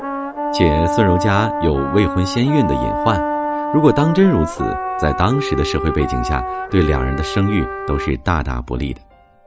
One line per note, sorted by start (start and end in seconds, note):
0.00 0.34 C#4
0.34 1.72 D4
1.72 2.43 C#4
2.45 4.21 D4
4.21 4.57 E4
4.58 5.28 F#4
5.28 5.99 G4
5.99 6.69 F#4
6.70 8.10 G4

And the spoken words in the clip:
且孙柔家有未婚先孕的隐患。如果当真如此，在当时的社会背景下，对两人的声誉都是大大不利的。